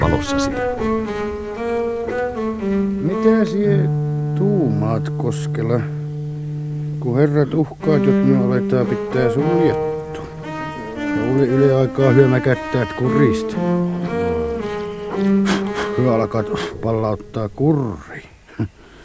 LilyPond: \new Staff \with { instrumentName = "double bass" } { \time 4/4 \tempo 4 = 115 d'8 cis'8 b8 a8 gis4 ais4 | b8 a8 g4 a4 d4~ | d1~ | d2. g4~ |
g4 gis8 ais8 dis2 | dis'4 d'4 c'4 d'4 | dis'4 a4 f4 ais4 | gis4 g4 gis2 | }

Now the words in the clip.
valossa sitä. Mitä sie tuumaat koskella, kun herrat uhkaat, jot me aletaan pitää suljettu? Ja uli yle aikaa hyömä kättäät kurista. Hyö alkaat pallauttaa kurri.